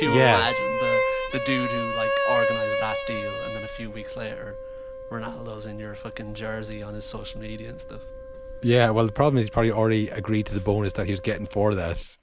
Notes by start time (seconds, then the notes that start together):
0.00 A#4
0.44 C5
1.30 C#5
3.86 C5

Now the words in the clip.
you Yeah. imagine the the dude who like organized that deal and then a few weeks later Ronaldo's in your fucking jersey on his social media and stuff. Yeah, well, the problem is he probably already agreed to the bonus that he was getting for that,